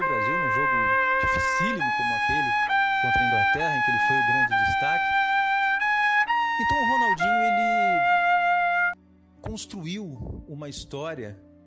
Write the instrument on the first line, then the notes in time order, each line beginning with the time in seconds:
trumpet
0.00 C5
1.79 G#5
2.68 G5
3.58 G#5
4.50 G5
5.79 G#5
6.26 A#5
7.18 F5